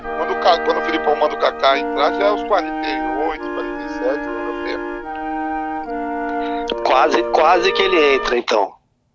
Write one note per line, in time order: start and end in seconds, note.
0.00 1.68 D#3
0.00 1.67 A#3
0.00 1.66 G4
0.00 1.67 D#5
1.66 2.54 A#3
1.66 2.51 D4
1.66 7.49 A#4
1.66 2.52 F5
2.53 3.36 D#4
2.53 3.37 D#4
2.53 3.36 G5
3.36 5.01 D4
3.36 3.78 F4
3.36 5.02 G#5
3.78 4.20 D#4
4.24 5.04 F4
5.01 5.85 D#4
5.01 5.85 G5
5.85 8.35 A#3
5.85 6.69 D4
5.85 6.69 F5
6.69 7.52 F4
6.69 7.51 D5
7.51 8.35 G#4
7.51 8.34 A#4
7.51 8.34 D5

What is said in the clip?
Quando quando o Filipão manda o Kaká entrar, já é os 48, 47, não deu tempo. Quase, quase que ele entra, então.